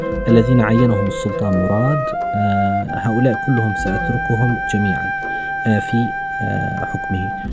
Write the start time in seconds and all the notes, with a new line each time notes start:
0.00 C5
1.42 D#5
2.12 F5
2.87 G5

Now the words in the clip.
الذين عينهم السلطان مراد. آه، هؤلاء كلهم سأتركهم جميعا آه، في آه، حكمه.